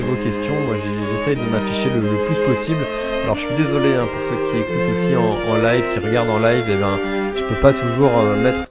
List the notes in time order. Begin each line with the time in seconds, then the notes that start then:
0.00 G#2 D#4 G#4 C5
0.67 G#3
1.00 C#5
1.34 G3 A#4 D#5
2.01 G#3 G#4 C5
2.66 A3 C5 D#5
3.00 C4
3.32 A#3 D4 A#4 D5
3.66 F4
4.00 D#3 G4 C5
4.65 F3 F4 A4
5.30 A#3 A#4 D5
5.66 C4 E5
6.00 D4 A4 F5
6.31 A3
6.66 A#3 D4 G4
7.02 G3
7.33 C4 E5
8.00 G#4 F5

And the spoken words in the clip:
vos questions. Moi j'essaye d'en afficher le, plus possible. Alors je suis désolé hein, pour ceux qui écoutent aussi en, live, qui regardent en live, eh ben je peux pas toujours mettre